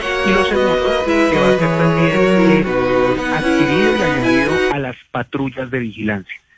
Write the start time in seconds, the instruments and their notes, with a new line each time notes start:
0.00 cello A#3, viola F#4, violin C#5 F#5
0.51 cello B3, violin B4 D#5
0.77 cello A#3
1.04 cello G#3, viola E4, violin E5
1.32 cello F#3, viola F#4, violin D#5
1.57 cello E3, viola G#4, violin C#5
2.09 cello F#3, viola F#4, violin A#4
2.35 viola E4
2.62 cello B2, viola D#4, violin F#4 B4
3.16 cello B3, violin B4 F#5
3.42 cello C#4, viola E4
3.67 cello D#4, viola F#4
3.96 cello B3, viola D#4
4.21 cello E4, viola E4, violin G#5
4.46 cello D#4, viola F#4, violin F#5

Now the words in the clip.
Y lo segundo, que va a ser también eh, adquirido y añadido a las patrullas de vigilancia.